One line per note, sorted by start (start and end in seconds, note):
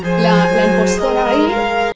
0.00 0.48 F3
0.00 1.92 G#4
0.00 0.99 C5
0.00 0.97 G#5
0.49 0.97 F#3
0.97 1.92 G#3
0.97 1.92 A#4
0.97 1.46 D#5
1.49 1.92 F5